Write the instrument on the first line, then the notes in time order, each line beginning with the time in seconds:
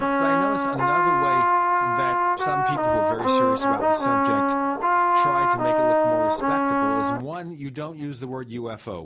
trombone
0.00 C#4
0.79 F4
2.39 F#4
2.76 D#4
3.22 C4
3.59 C#4
3.80 D#4
3.99 C#4
4.82 F4
5.58 D#4
6.40 C#4